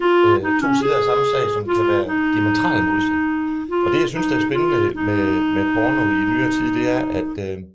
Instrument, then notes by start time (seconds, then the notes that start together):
clarinet
0.00 F4
0.40 D#4
0.61 C#4
0.81 G#4
1.65 F4
2.05 D#4
3.68 F4
4.12 D#4
4.51 F4
4.93 D#4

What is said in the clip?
øh, to sider af samme sag, som kan være diametralt modsat. Og det, jeg synes, der er spændende med, med porno i nyere tid, det er, at øh,